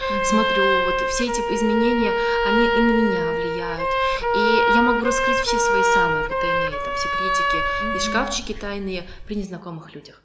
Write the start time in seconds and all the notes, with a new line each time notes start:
0.00 C5
1.26 A#4
3.77 C5
4.21 A#4
5.03 C5
5.46 A#4
6.29 C5
6.70 C#5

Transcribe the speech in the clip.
Mm-hmm. Смотрю, вот все эти изменения, они и на меня влияют. И я могу раскрыть все свои самые потайные там секретики mm-hmm. и шкафчики тайные при незнакомых людях.